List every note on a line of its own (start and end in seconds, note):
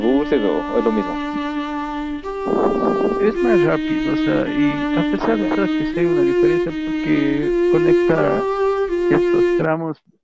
0.00 2.22 D4
2.23 3.34 G4
3.34 3.69 F4
3.69 4.43 D#4
4.45 5.19 D4
5.20 5.93 D#4
5.93 6.67 F4
6.68 7.41 D#4
7.41 8.14 F4
8.14 8.88 G4
8.88 9.62 F4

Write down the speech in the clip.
buses o, o es lo mismo? es más rápido, o sea, y a Ah, pesar, ya, sea, que sí hay una diferencia porque conecta ciertos tramos,